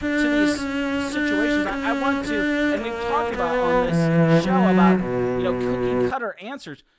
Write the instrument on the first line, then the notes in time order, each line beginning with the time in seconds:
cello
0.01 D4
0.56 C#4
1.12 D4
1.69 C#4
2.25 D4
2.77 A#3
3.34 B3
3.88 E3
4.43 F#3
4.99 B2